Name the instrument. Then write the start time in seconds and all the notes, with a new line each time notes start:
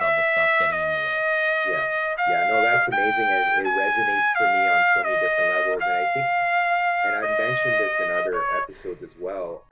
trumpet
0.00 E5
0.72 D#5
2.17 F5
2.91 G5
3.64 G#5
4.35 F5
5.03 D#5
5.80 F5
7.21 D#5
8.32 C#5